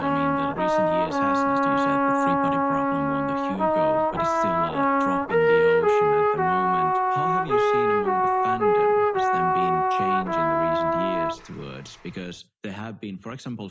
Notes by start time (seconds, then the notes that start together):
0.00 C#4
0.56 D#4
1.09 C#4
3.58 D#4
4.16 E4
4.72 C#4
5.30 A#4
5.82 G#4
6.37 F#4
7.49 G#4
8.05 F#4
8.60 G#4
9.14 F#4
10.26 E4